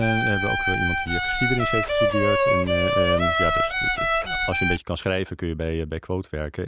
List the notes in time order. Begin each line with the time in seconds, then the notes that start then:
0.00 G5
1.06 F#5
1.59 E5
1.88 D5
2.11 C#5
2.66 D5
3.19 E5
3.70 F#5
3.97 E5
4.26 F#5
4.51 G5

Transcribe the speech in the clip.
we hebben ook wel iemand die hier geschiedenis heeft gestudeerd. En eh, en ja, dus als je een beetje kan schrijven, kun je bij, bij Quote werken.